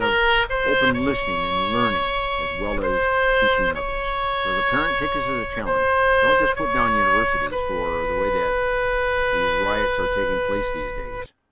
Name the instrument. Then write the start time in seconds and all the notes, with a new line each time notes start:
oboe
0.00 A#4
0.49 C5
0.93 C#5
2.81 C5
3.74 C#5
5.65 C5
6.55 C#5
7.51 B4